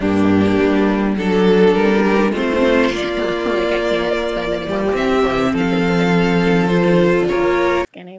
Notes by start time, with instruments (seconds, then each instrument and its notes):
0.00 cello G2, viola A#3, violin D4 G4
0.59 cello G3
1.16 cello F#3, viola D4, violin A4
1.74 cello G3, violin A#4
2.04 violin G4
2.31 cello A3, viola C4, violin F4 C5
2.91 cello A#3, viola A#3, violin D5
4.67 cello G3, violin G4
4.92 cello C4, viola C4, violin E5
5.25 cello C3
5.52 cello F3, violin A4 F5
6.67 viola F4, violin C5
7.28 cello A#3, violin A#4 C#5